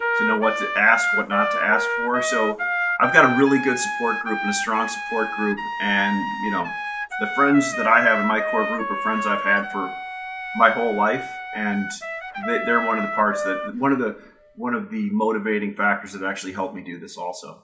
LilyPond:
\new Staff \with { instrumentName = "trumpet" } { \time 4/4 \tempo 4 = 140 ais'4 d''4 f''4 d''4 | ais'4 dis''4 f''4 g''4 | gis''2 g''4 gis''4~ | gis''4 ais''2~ ais''8 gis''8~ |
gis''8 fis''4 e''8 dis''8 e''4 dis''8~ | dis''8 cis''2 fis''4.~ | fis''1 | e''8 fis''16 g''16 e''2 d''4 | }